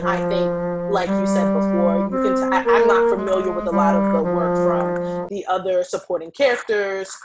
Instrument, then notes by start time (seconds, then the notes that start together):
bassoon
0.00 F3
1.06 G3
2.10 C4
2.64 A#3
3.15 G#3
3.70 G3
4.22 F3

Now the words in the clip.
I think like you said before, you can. T- I, I'm not familiar with a lot of the work from the other supporting characters